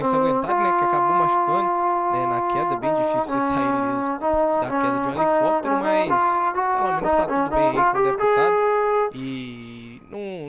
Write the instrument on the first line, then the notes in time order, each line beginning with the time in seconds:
trombone
0.00 C4
0.47 F4
2.81 D#4
3.27 C#4
4.20 D#4
4.67 C#4
5.17 D#4
5.63 C#4
5.83 D#4
6.09 F4
6.54 F#4
7.04 D#4
7.28 C#4
7.50 D#4
7.76 F4
7.94 G4
8.18 G#4